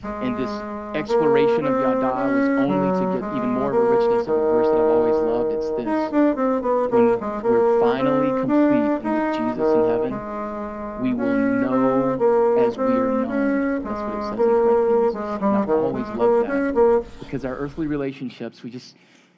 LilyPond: \new Staff \with { instrumentName = "bassoon" } { \time 4/4 \tempo 4 = 113 gis2 ais4 c'4 | cis'4 fis4 gis4 ais4 | dis2. dis'8 d'8 | c'8 b8 ais8 gis8 ais4 c'4 |
d'4 dis'4 dis4 gis4~ | gis4 cis'4 c'4 ais4 | c'4 cis'4 gis4 ais4~ | ais8 gis8 g8 dis8 gis8 ais8 cis'8 ais8 | }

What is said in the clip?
and this exploration of Yada was only to get even more of a richness of a verse that I've always loved. It's this when we're finally complete and with Jesus in heaven, we will know as we are known. That's what it says in Corinthians. And I've always loved that because our earthly relationships, we just,